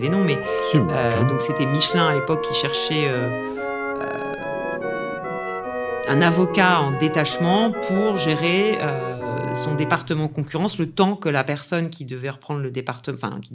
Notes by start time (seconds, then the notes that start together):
0.00 G3 G4 A#4 D#5
0.42 A3 F4 C5
0.84 A#3 A#4 D5
1.47 D#5
1.87 A3 C5 F5
2.28 A#3 A#4 C#5
2.73 F#4
3.10 C4 D#4 G#4 D#5
3.55 C#4 F5
3.99 G#5
4.38 E4 C#5
4.61 B3
4.80 A#3 F#4 F#5
5.22 F#3 B4 E5
5.43 A#4
5.62 B3 B4 D#5
5.86 A#3
6.05 G#3 G#4
6.28 F#3
6.48 E3 C#5
6.88 F#3 F#4 A#4
7.28 B3 B4 D#5
7.71 G#4 C#5 E5
7.94 A#3 F#4
8.12 B3 B4 D#5
8.33 F#3 C#5
8.55 A#4
9.18 B2 D4 F#4 B4